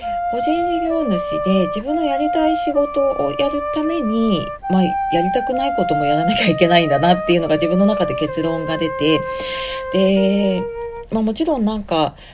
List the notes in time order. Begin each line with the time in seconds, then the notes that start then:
0.00 F5
0.89 D5
1.86 F5
2.73 D5
4.61 G5
5.51 F5
6.41 D#5
7.36 D5
8.27 C5
10.15 A#4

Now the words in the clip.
個人事業主で自分のやりたい仕事をやるために、まあ、やりたくないこともやらなきゃいけないんだなっていうのが自分の中で結論が出てで、まあ、もちろんなんか